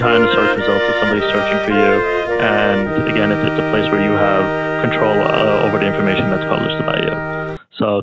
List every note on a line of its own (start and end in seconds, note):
0.00 1.15 A#3
0.00 0.27 D4
0.00 0.54 F4
0.00 0.28 A#4
0.28 0.57 D#4
0.28 0.57 C5
0.54 1.15 F4
0.54 1.69 A#4
0.54 1.16 D5
1.16 1.72 G3
1.16 1.71 G4
1.16 1.69 D#5
1.69 2.25 A3
1.69 2.85 F4
1.69 2.27 C5
1.69 1.97 F5
2.02 2.28 D#5
2.25 2.82 A#3
2.25 7.57 A#4
2.25 2.85 D5
2.85 7.57 D#3
2.85 7.57 G4
2.85 7.56 D#5